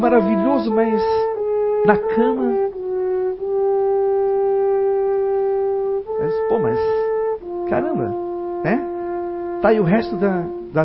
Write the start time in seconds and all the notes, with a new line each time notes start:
0.00 E4
0.67 A4
1.35 G#4
2.02 A4
2.37 G4
2.71 F#4
3.37 G4
6.05 A4
7.40 F4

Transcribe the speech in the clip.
maravilhoso, mas na cama. Mas, pô, mas Caramba, né? Tá aí o resto da, da